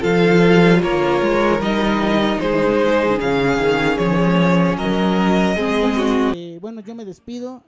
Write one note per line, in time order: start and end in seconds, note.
0.00 0.82 F3
0.00 1.58 F4
0.00 0.79 A4
0.00 0.81 F5
0.82 1.21 A#3
0.82 2.41 A#4
0.82 1.61 C#5
1.21 1.59 G#3
1.59 2.37 G3
1.59 3.19 D#4
1.59 2.39 D#5
2.39 3.18 G#3
2.39 4.77 G#4
2.39 3.18 C5
3.18 3.57 C#3
3.18 5.56 C#4
3.18 3.97 F5
3.57 3.97 D#3
3.97 4.77 F3
3.97 4.76 C#5
4.77 5.56 F#3
4.77 5.56 A#4
4.77 6.34 D#5
5.56 6.34 G#3
5.56 6.34 C4
5.56 5.96 G#4
5.96 6.34 F#4